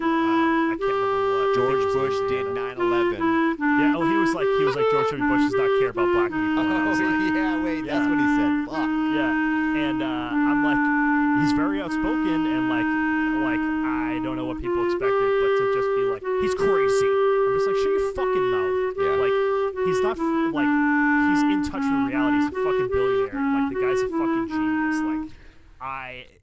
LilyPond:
\new Staff \with { instrumentName = "clarinet" } { \time 4/4 \tempo 4 = 76 e'4 g'2~ g'8 f'8 | e'8 d'8 e'8 g'8 a'8 d'8 g'8 f'8 | dis'2 d'4 dis'4~ | dis'4 d'2 dis'4~ |
dis'2~ dis'8 f'8 g'4~ | g'8 fis'8 g'2 fis'4 | g'4 fis'8 e'8 d'4. cis'8 | d'8 fis'8 g'8 cis'8 fis'8 e'8 dis'4 | }